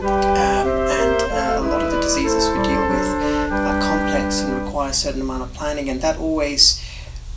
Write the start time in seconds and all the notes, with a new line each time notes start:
0.00 G3 G4 B4 G5
0.62 C4 C5 E5
0.96 A#3
1.28 A3 A4 F5
1.59 G#3 E4 B4 E5
1.90 D5
2.22 A3 A4 C5
2.54 G3
2.84 F#3 D4
3.18 D3
3.49 G3 G4 B4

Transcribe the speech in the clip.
um, and uh, a lot of the diseases we deal with are complex and require a certain amount of planning, and that always